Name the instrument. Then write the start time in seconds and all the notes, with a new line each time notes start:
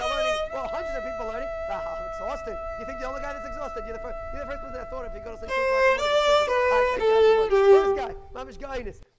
violin
0.00 D#5
0.49 E5
5.48 C5
5.98 D5
6.47 B4
6.99 A4
7.49 G4